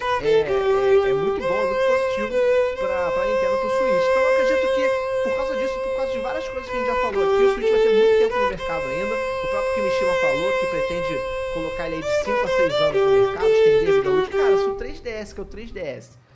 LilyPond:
\new Staff \with { instrumentName = "violin" } { \time 4/4 \tempo 4 = 130 b'8 a'8 g'2 c''4~ | c''4 b'4 c''2~ | c''1~ | c''2~ c''8 b'4 g'8~ |
g'8 a'4. b'8 c''4.~ | c''1~ | c''2 d''8 b'8 c''8 d''8 | g'4 a'4 g'8 fis'8 g'4 | }